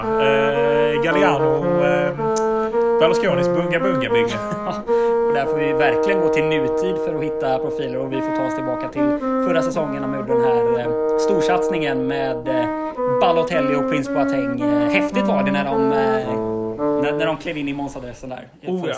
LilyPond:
\new Staff \with { instrumentName = "bassoon" } { \time 4/4 \tempo 4 = 111 a4 ais4 d8 dis8 f4 | a4 ais4 f4 c'8 ais8 | gis4 ais4 dis2~ | dis2. dis'4~ |
dis'8 d'8 c'4 gis4 ais4 | dis2. dis'4 | b4 c'4 cis'4 d'4 | g4 a4 a,4 d4 | }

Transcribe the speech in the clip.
Eh, Galliano eh, Berlusconis Bunga Bunga-bygge. Och där får vi verkligen gå till nutid för att hitta profiler och vi får ta oss tillbaka till förra säsongen när man gjorde den här eh, storsatsningen med eh, Balotelli och Prince Boateng. Eh, häftigt var det när de, eh, när, när de klev in i Monza-dressen där Oh, förra ja.